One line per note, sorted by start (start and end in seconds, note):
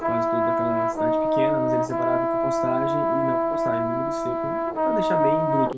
0.00 0.95 E4
0.95 1.89 D#4
1.89 4.74 E4
4.74 5.70 D#4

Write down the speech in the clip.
quase todo daquela cidade pequena, mas ele separava em compostagem e não compostagem, e seco, para deixar bem bruto